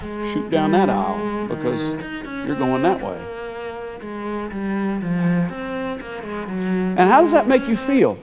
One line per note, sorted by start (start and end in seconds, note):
0.01 0.51 G#3
0.51 1.00 G3
1.00 1.49 G#3
1.49 1.99 D#3
2.01 2.25 D#4
2.25 2.48 C#4
2.48 2.98 C4
3.00 4.00 A#3
4.00 4.50 G#3
4.51 5.01 G3
5.01 5.49 F3
5.49 5.99 C4
6.00 6.23 A#3
6.23 6.47 G#3
6.47 6.97 F#3
7.00 7.50 G#3
7.52 7.74 C#4
7.74 7.99 C4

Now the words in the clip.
shoot down that aisle because you're going that way. And how does that make you feel?